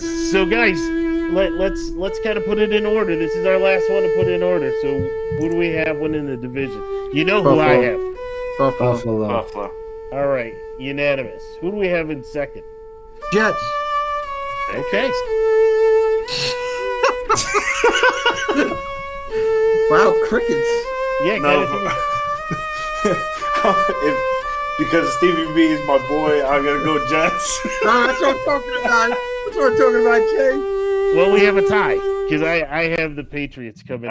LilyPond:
\new Staff \with { instrumentName = "viola" } { \time 4/4 \tempo 4 = 59 e'2 a'2~ | a'2~ a'8 g'8 fis'4 | b'4 a'2.~ | a'4 d''4 cis''8 b'8 a'4 |
b'4 cis''2 a'4 | ais'8 c''8 d''4 dis''4 d''8 c''8 | d''4 c''4 d''4 c''4 | b'4 a'4 g'2 | }